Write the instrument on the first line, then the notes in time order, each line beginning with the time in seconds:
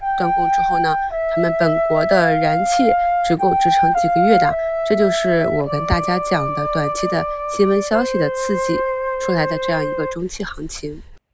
flute
0.00 G5
1.11 E5
2.22 F5
3.38 G5
3.94 F5
4.50 E5
5.64 D5
7.91 C5